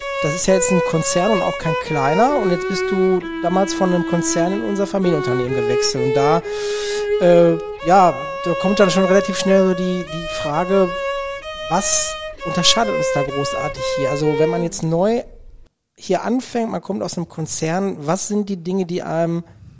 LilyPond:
\new Staff \with { instrumentName = "violin" } { \time 4/4 \tempo 4 = 131 cis''4 b'4 cis''4. b'8 | ais'4 fis'2 e'4~ | e'2. fis'4 | gis'4 a'4 gis'2~ |
gis'4 cis''2.~ | cis''2 dis''4 cis''4~ | cis''4 dis''2 cis''4 | c''4 cis''4 c''4 ais'4 | }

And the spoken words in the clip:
das ist ja jetzt ein Konzern und auch kein kleiner. Und jetzt bist du damals von einem Konzern in unser Familienunternehmen gewechselt. Und da, äh, ja, da kommt dann schon relativ schnell so die, die Frage, was unterscheidet uns da großartig hier? Also wenn man jetzt neu hier anfängt, man kommt aus einem Konzern, was sind die Dinge, die einem